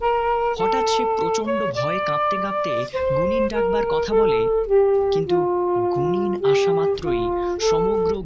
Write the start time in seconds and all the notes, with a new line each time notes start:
0.01 A#4
0.56 A4
1.44 C#5
1.73 D5
2.93 C5
3.51 A#4
4.08 A4
4.66 G4
5.24 F4
6.39 G4
7.00 F4
7.58 A4